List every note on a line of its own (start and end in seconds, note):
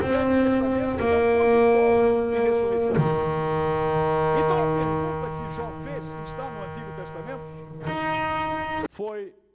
0.00 0.98 C4
0.99 2.96 A#3
2.96 7.86 D#3
7.86 8.85 D#4